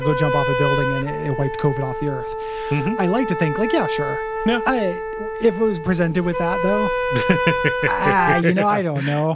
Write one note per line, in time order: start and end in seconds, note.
0.00 1.05 B4
1.05 6.32 A4
6.32 8.16 B4
8.16 8.42 G4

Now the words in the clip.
go jump off a building and it, it wiped COVID off the earth? I like to think like, yeah, sure. Yeah. I if it was presented with that though, ah, you know, I don't know.